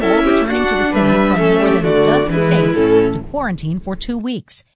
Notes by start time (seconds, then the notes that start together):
0.00 C#4 E4 A4 E5
0.23 G4
0.46 D4 F#4 F#5
0.91 G3 B4 E5
1.37 A3 C#4 A4
1.60 G4
1.79 D3 A3 F#4 D5
2.27 E3 G#3 E4 B4
2.74 A2 C#4 A4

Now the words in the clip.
or returning to the city from more than a dozen states to quarantine for two weeks.